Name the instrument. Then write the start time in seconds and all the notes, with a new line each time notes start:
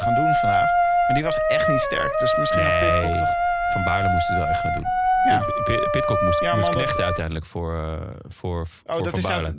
flute
0.00 F5
1.22 D#5
1.82 C#5
2.11 D#5
3.01 F5
4.82 F#5
5.39 D5